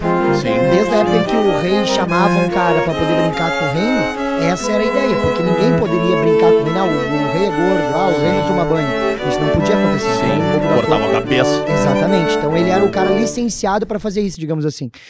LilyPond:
<<
  \new Staff \with { instrumentName = "violin" } { \time 4/4 \tempo 4 = 144 f'4 c''4. d''8 dis''4~ | dis''4 gis''4 cis''4 dis''4 | f''4 fis''4 e''2~ | e''2 cis''4 a'4 |
e''2 fis''2~ | fis''4 e''4 d''4 e''4~ | e''4 d''8 e''4. d''4 | e''8 fis''16 g''16 fis''4 e''4 d''4 | }
  \new Staff \with { instrumentName = "saxophone" } { \time 4/4 c'4 f'4 gis'4 g'4 | gis'8 ais'8 c''4 ais'4 gis'4~ | gis'2. b'4~ | b'4 gis'4 e'2~ |
e'4 a'2.~ | a'4. g'8 fis'4 b'4 | a'4. b'8 a'8 g'8 fis'4 | b'4 a'4. g'8 fis'4 | }
  \new Staff \with { instrumentName = "horn" } { \time 4/4 gis8 ais8 c'4 f'4 dis'8 d'8 | c'4 f'2 dis'4 | cis'4 dis'4 cis'4 b4~ | b2 a2~ |
a8 b8 cis'4 d'2~ | d'4 cis'4 d'2 | cis'4 d'4 cis'4 d'4~ | d'2 cis'4 a4 | }
  \new Staff \with { instrumentName = "cello" } { \time 4/4 f8 g8 gis8 g8 gis8 f8 c'8 ais8 | gis8 g8 f4 ais4 c'4 | cis'4 c'4 cis'4 gis4~ | gis4 e4 a2~ |
a2 d'4 d4~ | d4 a4 b8 a8 g4 | a8 g8 fis8 g8 a4 d4 | g4 a4 a,4 d4 | }
>>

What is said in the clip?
Sim. Desde a época em que o rei chamava um cara pra poder brincar com o reino, essa era a ideia, porque ninguém poderia brincar com o reino. Ah, o, o rei é gordo, ah, o rei Sim. não toma banho. Isso não podia acontecer. Sim. Então o bobo da Cortava corte. a cabeça. Exatamente. Então ele era o cara licenciado pra fazer isso, digamos assim.